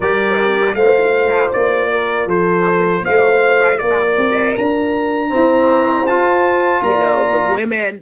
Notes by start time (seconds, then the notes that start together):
0.00 G3 G4 A#4 D5
0.74 A3 F4 C5 F5
1.52 A#3 D5
1.90 A#4
2.26 F3 A4 C5
3.03 A3 C5 F5
3.78 A#3 A#4 D5
4.17 C4
4.55 D4 A#5
5.29 C4 E4 C5
6.06 F4 A5
6.81 A#3 D5 A#5